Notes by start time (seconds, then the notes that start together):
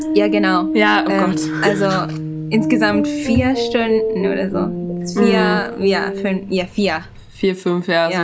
0.00 D#4
1.29 D#3
2.56 D#4
2.91 D4
3.24 C4
3.53 A#3
3.86 A3
4.18 G3
4.52 F3
5.16 A#3
5.79 G3